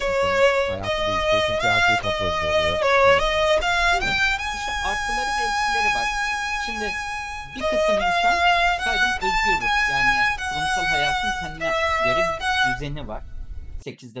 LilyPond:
\new Staff \with { instrumentName = "violin" } { \time 4/4 \tempo 4 = 150 cis''2 dis''2 | f''4 dis''2 cis''4 | dis''4 f''4 g''4 gis''4~ | gis''1~ |
gis''2. dis''4 | f''2 fis''4 a''4 | gis''2 fis''2~ | fis''4 e''2 fis''4 | }